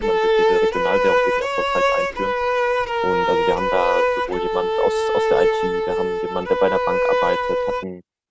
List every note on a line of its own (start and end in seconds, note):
0.01 0.72 A4
0.72 1.41 B4
1.41 2.12 C#5
2.15 2.86 B4
2.86 3.56 A#4
3.56 4.28 B4
4.32 6.45 A4
6.45 7.83 B4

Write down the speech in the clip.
Man will diese Regionalwährung eben erfolgreich einführen. Und also wir haben da sowohl jemand aus, aus der IT, wir haben jemand, der bei der Bank arbeitet, hatten